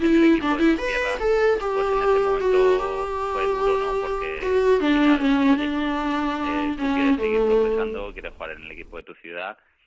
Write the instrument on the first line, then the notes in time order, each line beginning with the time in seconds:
viola
0.00 E4
0.41 D4
0.58 E4
0.77 B4
1.19 A4
1.60 G4
2.40 F#4
2.79 G4
4.41 F#4
4.80 D4
5.18 C#4
5.56 D4
6.78 C#4
7.17 A3